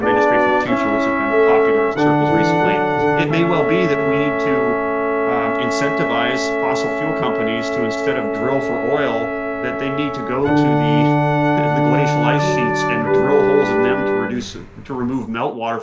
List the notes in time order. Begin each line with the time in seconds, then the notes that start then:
0.00 B3 D4 G#4 D5
0.32 F#4
0.65 C#4 E4 E5
1.30 A3 A4
1.95 D3 D4 F#5
2.28 E3
2.63 F#3
2.98 D3
3.28 A3 C#4 E5
10.43 D3 D4 F#5
12.38 F#3 D5
13.03 G3 G4 B4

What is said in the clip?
Ministry for the Future, which has been popular in circles recently, it may well be that we need to um, incentivize fossil fuel companies to instead of drill for oil, that they need to go to the the glacial ice sheets and drill holes in them to reduce to remove meltwater